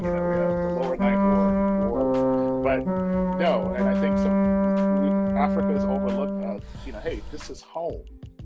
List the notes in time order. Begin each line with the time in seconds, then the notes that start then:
0.00 F3
0.98 G3
1.91 C3
2.84 F#3
3.76 G3